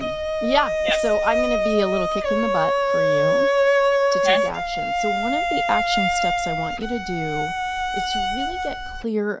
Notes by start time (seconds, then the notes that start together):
0.00 D#5
2.24 C#5
4.54 F5
6.81 F#5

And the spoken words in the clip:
action. Yeah. Yes. So I'm going to be a little kick in the butt for you to okay. take action. So, one of the action steps I want you to do is to really get clear